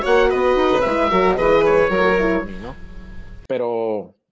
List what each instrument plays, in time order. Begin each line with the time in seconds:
0.00 bassoon A#3, horn F#4, violin C#5, oboe F#5
0.29 bassoon B3, violin B4, oboe D#5
0.55 bassoon D#4
0.80 bassoon G#3, horn E4, oboe E5
1.09 bassoon F#3, horn F#4, violin A#4
1.36 bassoon E3, horn G#4, violin B4, oboe D#5
1.65 oboe C#5
1.89 bassoon F#3, horn F#4, violin A#4
2.18 horn E4